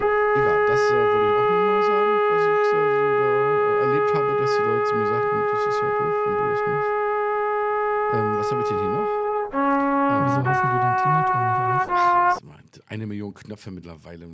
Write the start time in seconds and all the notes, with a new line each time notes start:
0.00 G#4
9.52 C#4
10.45 F#4
11.88 F4